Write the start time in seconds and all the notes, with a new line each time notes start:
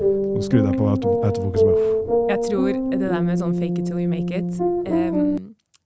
0.00 G3
0.51 C4
1.02 A#3
1.54 A3
2.07 A#3
2.56 C4
3.07 F3
4.59 F4
4.90 E4
5.12 D4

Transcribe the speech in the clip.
Så skrudde jeg på autofokus og bare. Jeg tror det der med sånn fake it till you make it um,